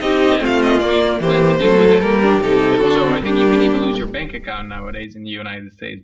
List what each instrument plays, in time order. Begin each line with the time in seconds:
0.00 cello C4, viola D#4, violin G4 D#5
0.38 cello A3, viola C4, violin F4
0.45 violin F5
0.62 violin D#5
0.79 cello A#3, viola A#3, violin D5
1.20 cello E3, violin G4 C5
1.59 cello F#3, viola A3, violin A4
1.99 cello G3, viola A#3, violin A#4
2.21 viola D4, violin G4
2.41 cello C3, viola D#4, violin A4
2.78 cello D3, viola D4, violin F#4
3.03 viola C4
3.21 cello G3, viola A#3, violin D4 G4